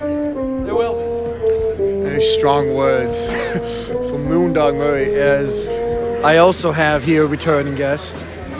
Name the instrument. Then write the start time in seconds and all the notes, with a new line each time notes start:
tuba
0.00 D4
0.34 C4
0.71 A#3
1.40 A3
1.77 G3
2.13 A3
2.80 A#3
3.89 B3
4.24 C4
4.60 A#3
4.96 G#3
5.65 A#3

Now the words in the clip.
There will be. Very strong words from Moondog Murray. As I also have here a returning guest,